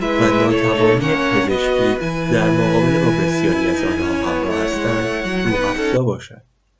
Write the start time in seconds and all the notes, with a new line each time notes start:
0.00 G#3 E4 B4 E5
0.49 A3 A4 C#5
0.75 D#4
0.97 A#3 C#4 C#5 F#5
1.48 B3 F#4 B4 D#5
1.99 E3 E4 G#5
3.53 E4
3.73 D#4
4.00 C#4 C#5
4.24 B3
4.46 A3 F#5
4.73 G#3
5.01 A3
5.24 F#3
5.49 B3 D#4 B4
5.76 C#4 A4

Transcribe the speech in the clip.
و ناتوانی پزشکی در مقابله با بسیاری از آنها همراه هستند روح‌افزا باشد.